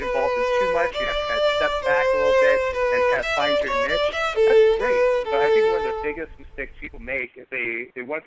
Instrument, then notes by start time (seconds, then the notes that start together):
violin
0.00 B4
0.93 D5
1.82 C5
2.73 B4
3.22 E5
3.40 D5
3.67 C#5
3.88 D5
4.12 E5
4.35 A4
4.79 B4
5.24 A4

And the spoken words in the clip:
involved in too much, you have to kind of step back a little bit and kind of find your niche. That's great. But I think one of the biggest mistakes people make is they they want to